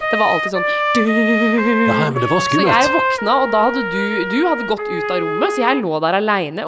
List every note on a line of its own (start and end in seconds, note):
0.00 0.53 D#5
0.54 1.06 D5
1.06 1.57 D#5
1.57 2.10 C5
2.14 2.67 C#5
2.67 3.17 C5
3.17 4.76 A#4
4.77 5.84 G#4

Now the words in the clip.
Det var alltid sånn Ja, men det var skummelt. Så jeg våkna, og da hadde du Du hadde gått ut av rommet, så jeg lå der aleine.